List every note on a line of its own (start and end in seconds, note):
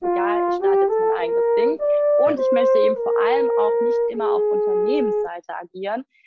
0.02 0.60 F4
0.60 0.88 G4
0.88 1.18 A4
1.18 1.77 A#4
1.79 2.37 D5
2.37 2.95 C5
2.95 4.13 A#4
4.13 5.27 G#4